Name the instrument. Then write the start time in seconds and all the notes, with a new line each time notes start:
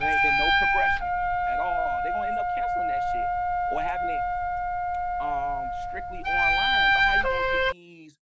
oboe
0.00 G5
1.00 F5
6.24 G5
7.24 C5